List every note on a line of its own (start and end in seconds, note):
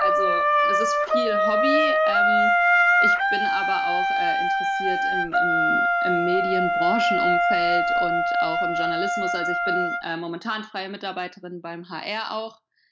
0.00 1.05 D5
1.09 2.12 D#5
2.12 3.18 F5
3.19 5.29 G5
5.32 10.05 F5